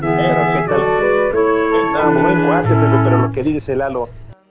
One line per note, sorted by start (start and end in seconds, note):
0.00 0.66 E3
0.00 0.65 B3
0.00 0.68 G#4
0.00 0.67 E5
0.65 0.97 F#3
0.65 1.31 F#4
0.65 1.00 A4
0.65 1.33 D5
0.97 1.30 G#3
0.97 1.33 B4
1.30 1.96 A3
1.30 1.98 E4
1.30 1.98 C#5
1.30 1.67 C#5
1.69 2.33 A4
1.98 2.63 E3
1.98 2.65 D4
1.98 2.64 B4
2.33 2.66 G#4
2.63 3.29 A2
2.63 3.33 C#4
2.63 3.32 E4
2.63 3.30 A4